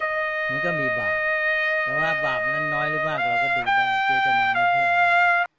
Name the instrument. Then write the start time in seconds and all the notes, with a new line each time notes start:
trumpet
0.00 D#5
3.17 F5
3.65 G5
4.55 F5